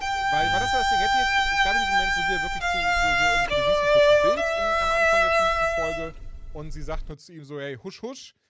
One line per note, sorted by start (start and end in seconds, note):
0.00 2.60 G5
2.60 3.47 F5
3.49 4.36 D5
4.36 6.10 E5